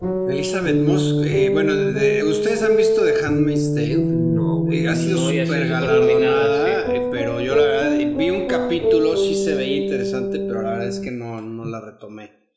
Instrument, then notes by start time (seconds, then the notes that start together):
tuba
0.01 F#3
0.65 D3
1.30 G3
1.93 G#3
2.60 A3
3.26 D3
3.89 E3
5.86 A3
6.85 B3
7.16 C#4
7.50 A3
7.81 D4
8.15 C#4
8.47 B3
8.82 A3
9.12 G3